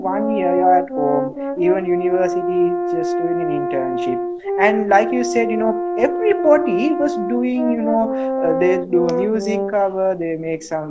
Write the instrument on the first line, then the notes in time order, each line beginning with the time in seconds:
horn
0.00 C#4
0.87 C4
1.34 C#4
1.57 D#4
1.77 F4
4.43 G4
4.88 F4
7.54 D#4
7.77 D4
7.98 C4
8.89 B3
9.31 G3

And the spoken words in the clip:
one year you're at home even university just doing an internship. And like you said you know everybody was doing you know uh, they do a music cover they make some